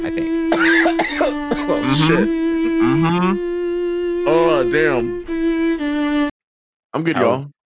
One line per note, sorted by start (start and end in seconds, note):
0.00 1.05 E4
1.09 2.08 D4
2.08 3.13 E4
3.13 5.23 F4
5.27 5.78 E4
5.78 6.30 D4